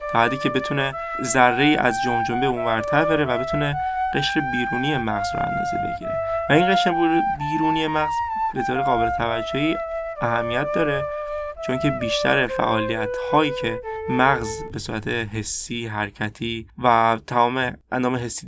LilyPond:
\new Staff \with { instrumentName = "flute" } { \time 4/4 \tempo 4 = 130 d''2 e''4 fis''4 | g''4 fis''8 e''8 d''4 e''4 | fis''4 g''2 f''4~ | f''4 e''4 f''4 g''4 |
a''4 ais''4 a''8 g''8 f''4 | e''2 d''2~ | d''4 e''4 d''4 c''4 | b'2 a'2 | }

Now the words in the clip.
تا حدی که بتونه ذره ای از جمجمه اون ورتر بره و بتونه قشر بیرونی مغز رو اندازه بگیره. و این قشر بیر- بیرونی مغز به طور قابل توجهی اهمیت داره چون که بیشتر فعالیت هایی که مغز به صورت حسی حرکتی و تمام اندام حسی